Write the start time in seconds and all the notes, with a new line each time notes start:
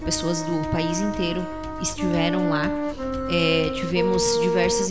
0.00 D#4
1.96 D4
2.96 C4
3.94 A#3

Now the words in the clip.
pessoas do país inteiro estiveram lá. É, tivemos diversas